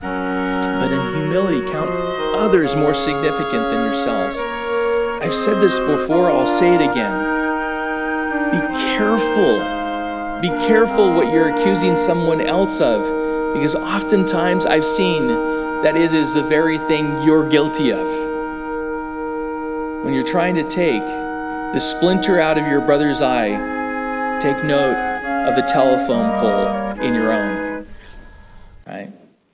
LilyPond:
<<
  \new Staff \with { instrumentName = "flute" } { \time 4/4 \tempo 4 = 69 fis''4 cis''4 dis''4 f''4~ | f''4 cis''4 dis''4 f''4 | g''2. f''4~ | f''2 g''2~ |
g''1~ | g''1 | fis''2. gis''4~ | gis''8 fis''8 f''4 dis''8. cis''16 b'4 | }
  \new Staff \with { instrumentName = "oboe" } { \time 4/4 ais'2 c''4 cis''4~ | cis''2 c''4 ais'4~ | ais'2 c''2 | ais'1~ |
ais'1~ | ais'1~ | ais'2. gis'4~ | gis'2 ais'4 gis'4 | }
  \new Staff \with { instrumentName = "clarinet" } { \time 4/4 cis'4 fis'2 gis'4~ | gis'4 ais'4 gis'8 fis'8 f'4 | dis'1 | d'8 c'8 d'4 dis'2~ |
dis'1~ | dis'1~ | dis'1~ | dis'4 cis'4 ais4 dis'4 | }
  \new Staff \with { instrumentName = "bassoon" } { \time 4/4 fis2 f8 dis8 cis4 | cis'4 ais4 c'4 d'4 | dis'4. d'8 c'8 ais8 gis4 | ais8 gis8 ais4 dis2~ |
dis1~ | dis1~ | dis4 dis'2 c'4~ | c'4 cis'4 g4 gis4 | }
>>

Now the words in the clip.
But in humility, count others more significant than yourselves. I've said this before, I'll say it again. Be careful. Be careful what you're accusing someone else of, because oftentimes I've seen that it is the very thing you're guilty of. When you're trying to take the splinter out of your brother's eye, take note of the telephone pole in your own right?